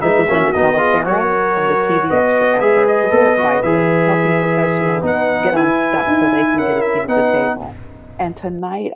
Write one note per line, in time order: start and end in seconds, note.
0.00 0.27 G#3
0.00 0.26 D#4
0.00 0.26 B4
0.00 0.52 E5
0.26 0.53 A#3
0.26 0.54 C#4
0.26 0.76 F#4
0.52 1.05 B3
0.52 0.77 D#4
0.52 1.03 D#5
0.76 1.03 F4
0.76 1.01 G#4
1.04 2.08 F#3
1.04 2.58 F#4
1.04 2.07 A#4
1.04 2.09 C#5
2.07 2.60 B3
2.07 6.55 B4
2.07 2.59 D#5
2.59 3.11 G#3
2.59 3.10 G#4
2.59 2.85 E5
2.87 3.62 D#5
3.10 3.62 B3
3.10 3.36 A4
3.37 3.62 F#4
3.62 5.02 E3
3.62 5.02 G#4
3.62 5.03 E5
5.02 5.52 B3
5.02 5.53 D#4
5.02 5.56 F#5
5.52 6.04 E4
5.52 7.08 E4
5.52 6.58 G#5
6.07 6.58 D#4
6.56 7.07 C#4
6.56 7.07 A#4
6.56 6.81 F#5
6.81 7.06 E5
7.07 7.58 B3
7.07 7.59 D#4
7.07 7.59 B4
7.07 7.59 F#5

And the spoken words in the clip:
this is Linda Talaferro from the T the Extra Effort Career Advisor, helping professionals get unstuck so they can get a seat at the table. And tonight